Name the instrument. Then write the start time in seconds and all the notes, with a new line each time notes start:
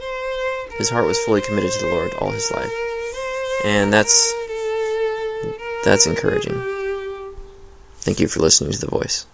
violin
0.00 C5
0.70 A#4
1.34 C5
2.25 A#4
3.12 C5
3.81 A#4
3.90 A4
4.02 A#4
4.47 A4
5.58 A#4
6.24 G#4
6.46 G4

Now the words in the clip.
his heart was fully committed to the Lord all his life, and that's that's encouraging. Thank you for listening to the voice.